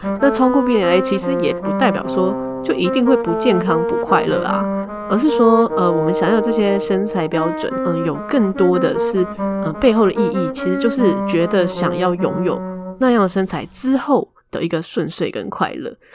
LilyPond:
\new Staff \with { instrumentName = "bassoon" } { \time 4/4 \tempo 4 = 148 g8 a8 b4 c'4 f4 | g4 c2 c'8 ais8 | a4 ais4 dis8 f8 g4 | gis4 ais4 dis2~ |
dis2 dis'4 c'4 | gis4 cis'8 c'8 ais8 gis8 g4 | gis4 ais8 c'8 cis'4 g4 | gis8 fis8 f4 fis2 | }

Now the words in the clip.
那超过 BMI 其实也不代表说就一定会不健康、不快乐啊，而是说，呃，我们想要这些身材标准，嗯、有更多的是，嗯、背后的意义，其实就是觉得想要拥有那样的身材之后的一个顺遂跟快乐。